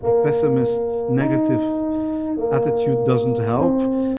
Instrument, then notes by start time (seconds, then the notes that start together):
tuba
0.02 A#3
1.20 D#4
2.37 A#3
3.58 C4